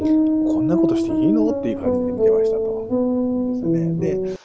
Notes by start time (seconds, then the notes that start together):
0.00 D#4
0.71 E4
1.08 D#4
1.45 C#4
1.83 B3
2.17 A3
2.89 B3
3.62 E3
3.99 F#3